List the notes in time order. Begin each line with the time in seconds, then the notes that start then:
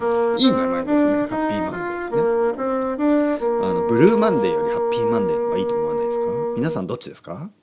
0.00 A#3
0.42 C4
0.85 D4
1.30 D#4
1.71 F4
2.10 A#3
2.57 C4
2.97 D4
3.39 A#3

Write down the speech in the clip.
いい名前ですね。ハッピーマンデーね。あの Blue Monday より Happy Monday の方がいいと思わないですか？皆さんどっちですか？